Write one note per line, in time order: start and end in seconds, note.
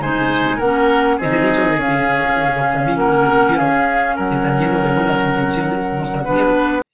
0.00 0.59 G#3
0.00 0.61 D#4
0.00 0.56 C5
0.00 0.59 G#5
0.56 1.18 A#3
0.56 1.20 C#4
0.56 1.16 A#4
0.56 1.18 F#5
1.17 1.76 C4
1.17 1.79 D#4
1.17 2.95 G#4
1.17 1.80 D#5
1.76 2.95 C#4
1.76 6.24 C#4
1.76 2.98 F5
2.96 3.55 A#3
2.96 3.56 A#4
2.96 3.57 F#5
3.56 4.16 C#4
3.56 4.15 G#4
3.56 4.16 F5
4.15 6.25 F#3
4.15 6.23 A#4
4.15 6.82 F#5
6.24 6.82 B3
6.24 6.82 D4
6.24 6.82 B4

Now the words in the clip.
intenciones. Ese dicho de que eh, los caminos del infierno están llenos de buenas intenciones nos advierte